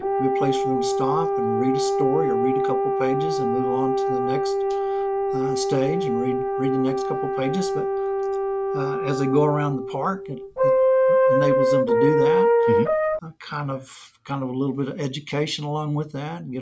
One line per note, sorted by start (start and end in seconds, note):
0.00 10.51 G4
10.56 11.87 C5
11.87 12.86 A#4
12.86 13.19 D#5